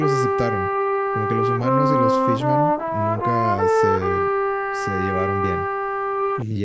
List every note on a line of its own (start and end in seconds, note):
0.00 1.60 G4
1.61 2.39 C4
2.39 2.79 D4
2.79 3.19 E4
3.19 3.58 F4
3.58 3.98 A4
4.01 6.41 G4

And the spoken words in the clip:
los aceptaron. Como que los humanos y los fishman nunca se, se llevaron bien. Y